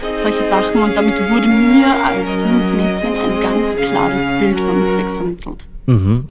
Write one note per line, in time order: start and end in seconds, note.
0.00 0.73 C4
0.00 0.77 D#4
0.00 1.49 G#4
0.00 0.75 D#5
0.73 1.48 C#4
0.73 3.01 C#4
0.73 2.25 F5
1.49 2.25 A#3
1.49 2.99 A#4
2.25 3.00 F#3
2.25 3.76 D#5
3.00 3.75 G#3
3.00 3.76 C4
3.00 4.50 G#4
3.77 4.49 C#3
3.77 5.27 C#4
3.77 4.52 F5
4.49 5.24 F#3
4.49 5.25 F#4
4.49 5.29 A#4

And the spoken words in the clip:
Solche Sachen. Und damit wurde mir als junges Mädchen ein ganz klares Bild von Sex vermittelt. Mhm.